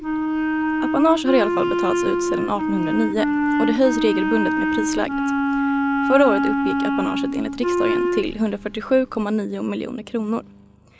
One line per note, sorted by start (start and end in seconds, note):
0.00 1.23 D#4
1.23 2.50 F4
2.55 3.14 D#4
3.14 3.78 D4
3.79 5.04 D#4
5.04 7.57 C#4
7.60 8.23 F4